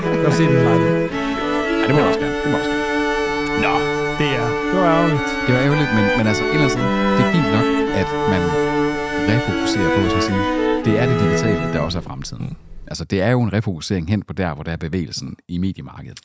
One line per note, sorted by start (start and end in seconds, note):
0.00 1.08 E3
0.00 1.08 G#3
0.00 1.12 E4
0.00 1.11 B4
1.10 1.37 A3
1.10 1.37 C#4
1.10 5.67 A4
1.10 2.19 E5
1.39 1.64 B3
1.39 1.66 D4
1.64 1.90 C#4
1.64 1.91 E4
1.90 2.17 A3
1.90 2.18 C#4
2.17 3.25 D4
2.17 7.31 D4
2.17 4.89 F#5
3.28 4.62 D3
4.62 5.15 D4
4.91 5.15 E5
5.15 5.69 C#4
5.15 5.69 F#5
5.67 6.22 B3
5.67 6.22 B4
5.67 6.23 G5
6.22 6.76 A3
6.22 6.79 F#4
6.22 6.76 F#5
6.76 7.33 G3
6.76 7.31 B4
6.76 7.84 E5
7.31 7.87 A3
7.31 7.87 C#4
7.31 9.75 A4
7.86 8.95 D3
7.86 9.49 D4
7.86 10.83 F#5
8.95 9.48 D4
9.48 9.74 C#4
9.48 10.30 E4
9.74 10.01 B3
9.74 10.04 B4
10.01 10.28 A3
10.01 10.31 C#5
10.30 10.84 B3
10.30 10.83 D#4
10.30 10.56 B4
10.56 10.81 A4
10.81 11.93 E3
10.81 11.91 B3
10.81 11.89 G#4
10.81 11.92 E5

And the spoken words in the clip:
Jeg vil se din lejlighed. Nej, det må Nå. du også gerne. Det må du også gerne. Nå, Det er, det var ærgerligt. det var ærgerligt, men, men altså et eller andet sted, det er fint nok, at man refokuserer på at sådan sige, det er det digitale, der også er fremtiden. Mm. Altså, det er jo en refokusering hen på der, hvor der er bevægelsen i mediemarkedet